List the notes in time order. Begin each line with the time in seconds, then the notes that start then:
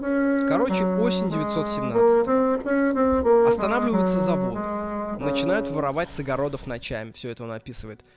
0.00 C#4
0.68 F#3
1.29 G#3
1.92 A#3
2.25 C4
2.65 C#4
2.94 C4
3.23 A#3
3.57 G#3
3.91 F#3
4.53 G#3
5.19 C#3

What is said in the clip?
Короче, осень 917-го. Останавливаются заводы. Начинают воровать с огородов ночами, все это он описывает.